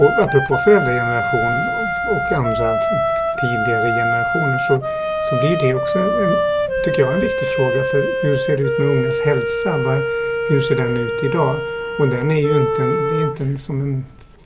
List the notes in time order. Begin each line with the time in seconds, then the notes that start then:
0.00 F5
0.26 G5
0.50 F5
2.42 E5
3.35 F5
4.80 D#5
5.73 D5
6.68 C5
8.61 A#4
12.41 A4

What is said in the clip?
Och apropå föräldrageneration och- och andra tidigare generationer så, så blir det också, en, tycker jag, en viktig fråga för hur ser det ut med ungas hälsa? Vad, hur ser den ut idag? Och den är ju inte, en, det är inte en, som en